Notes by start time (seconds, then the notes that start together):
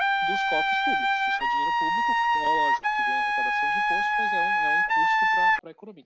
0.00 G5
1.40 A#5
2.83 G#5
4.89 A5